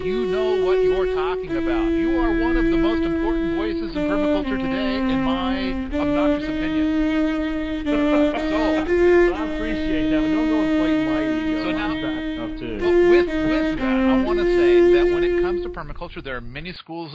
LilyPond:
\new Staff \with { instrumentName = "viola" } { \time 4/4 \tempo 4 = 122 fis'2. e'4~ | e'1 | d'4 c'2. | d'4 dis'2. |
d'4 dis'4 f'4 dis'4~ | dis'1~ | dis'2 f'4 dis'4 | c'4 f'2. | }